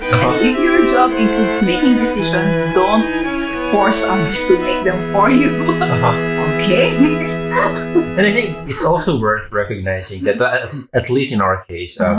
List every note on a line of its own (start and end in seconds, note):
0.00 0.28 B3
0.00 0.55 D#4
0.00 0.27 B4
0.00 0.27 G5
0.28 1.09 C4
0.28 0.54 A4
0.28 0.53 F#5
0.53 1.63 E4
0.53 1.08 G4
0.53 1.07 E5
1.09 1.63 A3
1.09 1.63 C5
1.09 2.17 F#5
1.63 2.17 B3
1.63 2.17 D#4
1.63 3.23 B4
2.17 2.72 E3
2.17 4.33 E4
2.17 3.78 G#5
2.72 2.99 E4
2.99 3.25 D#4
3.23 3.52 C#4
3.23 4.32 C#5
3.53 3.78 B3
3.78 4.32 A3
3.78 4.59 F#5
4.32 4.86 B3
4.32 4.85 D#4
4.32 4.87 B4
4.60 8.65 E5
4.85 8.65 E3
4.85 8.63 B3
4.85 8.66 G#4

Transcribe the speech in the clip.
Uh-huh. And if your job includes making decisions, don't force others to make them for you. Uh-huh. okay? And I think it's also worth recognizing that, that at least in our case, um,